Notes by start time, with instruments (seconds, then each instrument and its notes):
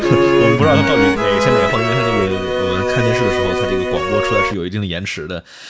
0.00 cello C#3, viola F4, violin G#4 C#5
0.60 cello A#3, viola C#4, violin A#4 F#5
1.12 cello G#3, viola G#4, violin B4 E5
1.71 cello A#3, viola F#4, violin C#5
2.27 cello B3, violin B4 D#5
3.95 cello A#3, violin C#5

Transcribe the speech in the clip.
我们不知道他到底哪先哪后，因为他那个我们看电视的时候，他这个广播出来是有一定的延迟的，